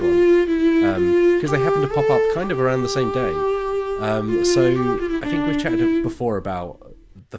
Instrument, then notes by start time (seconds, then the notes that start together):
viola
0.00 F4
0.47 E4
0.95 F4
1.47 G4
1.90 A4
2.39 G4
4.28 F4
4.75 G4
4.99 F4
5.09 E4
5.23 D4
5.65 E4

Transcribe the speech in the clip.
one, because they happen to pop up kind of around the same day. Um, so I think we've chatted before about the